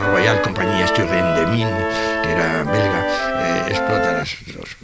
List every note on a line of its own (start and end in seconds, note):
0.00 0.51 B3
0.00 0.54 D4
0.00 0.24 F#4
0.00 0.50 B4
0.24 0.51 G#4
0.51 1.04 A3
0.51 2.65 E4
0.51 1.05 A4
0.51 0.80 C#5
0.80 1.06 D5
1.05 1.58 G#3
1.05 1.58 B4
1.05 1.60 E5
1.58 2.64 A3
1.58 2.63 A4
1.58 2.66 C#5
2.63 3.17 B3
2.63 3.18 D4
2.63 3.69 G4
2.63 3.17 D5
3.17 4.23 C4
3.17 3.71 C4
3.17 3.70 E5
3.69 4.23 A3
3.69 4.22 A4
3.69 4.23 F5